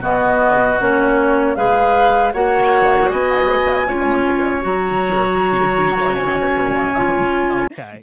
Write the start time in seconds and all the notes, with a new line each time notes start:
0.00 B3 F#4 D#5
0.79 A#3 C#4 C#5
1.55 G#3 G#4 B4 F5
2.32 A#3 F#4 C#5 F#5
3.08 B3 D#5 G#5
3.87 C#4 F4 C#5
4.60 F#3 F#4 A#5
6.15 C#4 G#5
6.96 F4